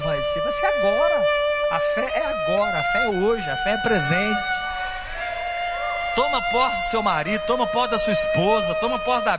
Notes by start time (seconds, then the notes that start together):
0.00 D5
2.08 D#5
2.60 F5
3.11 F#5
5.20 F5
7.25 D#5